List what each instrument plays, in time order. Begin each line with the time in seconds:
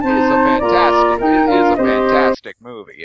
0.00 tuba C4, clarinet D#4, flute C5 A5
0.58 tuba A#3, clarinet F4, flute D5 A#5
1.18 clarinet D#4, tuba D#4, flute A#4 G5
1.46 tuba D4, clarinet F4, flute F5
1.75 tuba C4, clarinet G4, flute C5 D#5